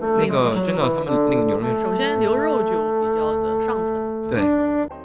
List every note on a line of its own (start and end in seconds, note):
0.00 0.26 A3
0.28 0.54 G#3
0.54 0.78 F#3
0.78 1.05 E3
1.05 1.58 D3
1.61 4.35 A3
4.35 4.88 D4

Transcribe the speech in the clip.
那个真的，他们那个牛肉面，首先牛肉就比较的上层，对，然后